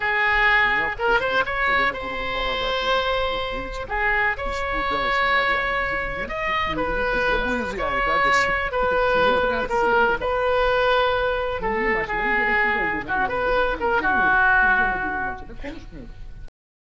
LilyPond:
\new Staff \with { instrumentName = "oboe" } { \time 4/4 \tempo 4 = 124 gis'2 ais'8 c''8 cis''4 | c''1 | gis'4 cis''2.~ | cis''4 dis''4 b'2 |
cis''2 b'2 | ais'4 b'2. | a'4 gis'2 fis'8 b'8~ | b'8 ais'8 fis'2. | }